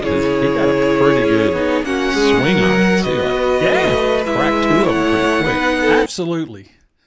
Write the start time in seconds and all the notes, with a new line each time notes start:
0.00 C#3 E4 G#4 C#5
1.23 C#4
1.52 B3 D#4
1.83 A#3 C#4 F#4 F#5
2.14 G#3 G#4
2.42 F#3 F#4 A#4
3.02 B3 B4 D#5
3.68 A3
4.25 G#3 E4 E5
4.83 A3 C#5 F#5
5.45 B3 D#4 B4
5.81 A4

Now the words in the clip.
because he got a pretty good swing on it too. Like, Yeah. damn, cracked two of them pretty quick. Absolutely.